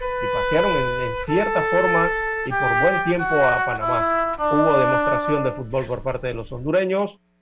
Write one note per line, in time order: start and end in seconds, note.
0.00 1.26 B4
1.27 2.50 A4
2.50 3.13 G4
3.18 3.79 F#4
3.79 4.37 E4
4.37 5.63 D4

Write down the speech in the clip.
y pasearon en cierta forma y por buen tiempo a Panamá hubo demostración de fútbol por parte de los hondureños